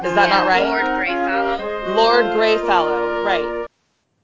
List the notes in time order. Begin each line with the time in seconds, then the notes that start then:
0.00 F3 F4 C5 G#5
0.26 D#4
0.52 A#3 C#4 A#4 F#5
0.77 C4 D#4
1.03 C#4 F4 G#4 F5
1.31 G4 A#4
1.56 G#3 G#4 C5 D#5
1.82 F#4
2.07 A3 F4 F5
2.37 D#5
2.59 A#3 A#4 D5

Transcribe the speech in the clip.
Is that Yeah, not right? Lord Greyfallow. Lord Greyfellow, right.